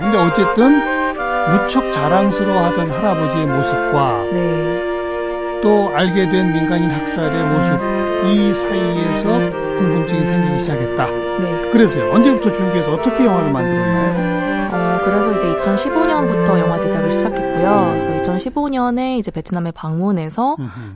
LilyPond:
<<
  \new Staff \with { instrumentName = "clarinet" } { \time 4/4 \tempo 4 = 104 f''4 g''4 f''4 dis''4 | d''4 dis''4 f''4 d''4~ | d''2~ d''8 g''4.~ | g''8 f''4 dis''4 d''4 dis''8 |
d''8 c''2 d''4.~ | d''8 c''4 d''4 e''4 a''8~ | a''8 g''4 f''4 e''4 f''8 | d''2 c''2 | }
  \new Staff \with { instrumentName = "flute" } { \time 4/4 cis''8 c''8 ais'8 c''8 d''4 c''4 | b'4 c''2 ais'4~ | ais'1~ | ais'8 c''2 ais'4.~ |
ais'4. a'4 ais'4.~ | ais'8 c''4 ais'2 c''8~ | c''8 b'8 c''16 cis''16 d''4. c''4~ | c''4 b'4 g'2 | }
  \new Staff \with { instrumentName = "viola" } { \time 4/4 ais'8 gis'8 g'2.~ | g'2 f'2~ | f'2~ f'8 dis'4. | d'8 c'4 f'2 dis'8 |
f'8 g'4 f'2~ f'8~ | f'2~ f'8 g'4 f'8 | e'8 d'4 g'2 f'8 | a'4 g'8 f'8 e'2 | }
  \new Staff \with { instrumentName = "cello" } { \time 4/4 ais4 dis'4 b4 c'4 | d'4 c'4 a4 ais4~ | ais2~ ais8 dis'4.~ | dis'8 a8 f8 g8 a8 ais8 a8 g8 |
f8 dis4 f4 ais,4 ais8~ | ais8 a4 ais4 a8 g8 f8~ | f4 g8 a8 b8 c'8 b8 a8 | f4 g4 c2 | }
>>